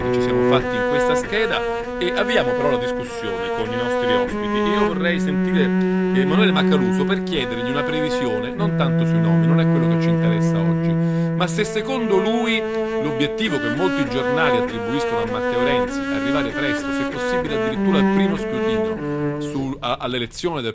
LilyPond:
\new Staff \with { instrumentName = "cello" } { \time 4/4 \tempo 4 = 98 b,4 b4 ais4 b4~ | b4 ais4 b4 gis4 | fis1 | b2 e2~ |
e2. a4~ | a2 d'8 cis'8 b4 | ais4 b4 cis'4 d'8 cis'8 | b8 a8 g4 a4 d4 | }